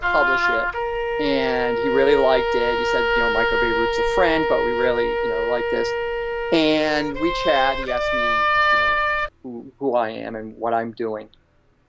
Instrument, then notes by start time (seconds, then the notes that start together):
oboe
0.01 F4
0.73 A#4
7.15 C5
7.86 D5